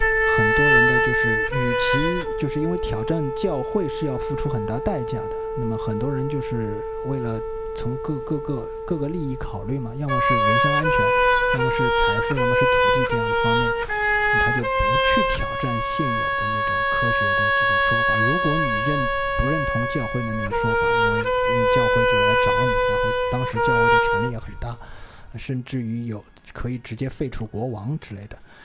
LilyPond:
\new Staff \with { instrumentName = "oboe" } { \time 4/4 \tempo 4 = 79 a'2 b'4 a'4~ | a'1~ | a'1~ | a'4~ a'16 cis''4 b'4 ais'8.~ |
ais'16 b'4 ais'4 gis'4 c''8.~ | c''16 cis''2.~ cis''8.~ | cis''2. ais'4 | b'2. ais'4 | }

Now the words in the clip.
很多人的就是，与其就是因为挑战教会是要付出很大代价的，那么很多人就是为了从各各个各个利益考虑嘛，要么是人身安全，要么是财富，要么是土地这样的方面，他就不去挑战现有的那种科学的这种说法。如果你认不认同教会的那个说法，因为嗯教会就来找你，然后当时教会的权力也很大，甚至于有可以直接废除国王之类的。